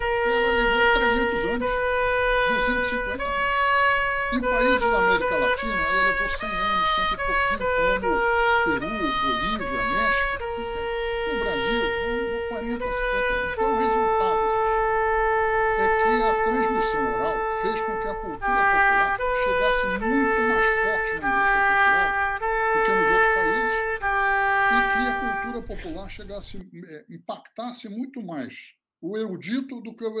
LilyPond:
\new Staff \with { instrumentName = "oboe" } { \time 4/4 \tempo 4 = 75 ais'2 b'2 | cis''4. b'8 ais'8 b'8 cis''4 | dis''4 cis''8 b'8 ais'4 dis''4 | cis''4 ais'2. |
b'4 a'2.~ | a'2. g'4 | b'4 a'4. g'4. | a'2 g'2 | }